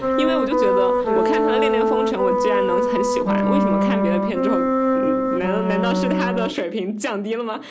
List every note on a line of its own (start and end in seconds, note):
0.00 0.49 C4
0.49 1.03 B3
1.03 2.12 A3
2.15 3.24 B3
3.24 4.32 G3
4.32 5.41 C4
5.41 6.50 F#3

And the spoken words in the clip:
因为我就觉得，我看他的《恋恋风尘》，我居然能很喜欢，为什么看别的片之后，嗯，难道难道是他的水平降低了吗？